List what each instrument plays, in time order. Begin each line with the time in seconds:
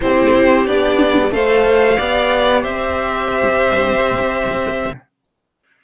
0.01 cello C4, viola E4, violin G4 C5
0.66 cello B3, viola D4, violin D5
1.31 cello A3, viola A4, violin C5 F5
1.96 cello B3, viola G4, violin D5
2.62 cello C4, violin C5 E5